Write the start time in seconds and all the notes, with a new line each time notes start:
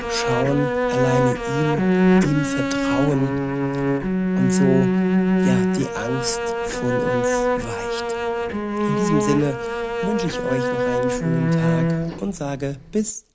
0.00 A#3
0.48 B3
1.36 A#3
1.77 F#3
2.24 C#4
3.11 C#3
4.03 F#3
5.80 A#3
6.72 B3
7.60 A#3
8.52 G#3
9.40 A#3
10.31 B3
11.20 E3